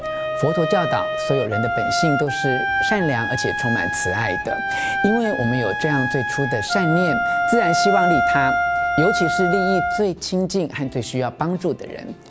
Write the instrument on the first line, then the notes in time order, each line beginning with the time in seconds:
clarinet
0.00 D#5
1.49 F5
2.26 G5
2.98 G#5
4.46 G5
5.22 G#5
6.68 F5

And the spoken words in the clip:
佛陀教导，所有人的本性都是善良而且充满慈爱的，因为我们有这样最初的善念，自然希望利他，尤其是利益最亲近和最需要帮助的人。